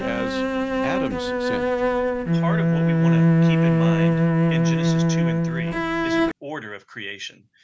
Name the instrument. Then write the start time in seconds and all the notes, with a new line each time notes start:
cello
0.00 C4
1.11 B3
2.26 E3
5.72 E4